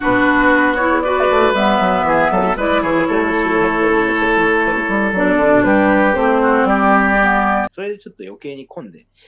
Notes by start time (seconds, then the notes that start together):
0.00 B3 D4 F#4 B4
0.75 E4 C#5
1.01 F#4 B4 D5
1.30 A3
1.53 G3 B3 E5
1.79 F#3
2.02 E3 G#4
2.30 F#3 A4
2.56 G#3 E4 B4 D5
2.82 E3 G#4 C#5
3.07 A3 A4
4.88 G3
5.12 F#3 D4 D5
5.36 D3
5.63 G3 G4 B4
6.14 A3 C4 C5
6.42 F#4
6.63 G3 G4 D5
7.21 B3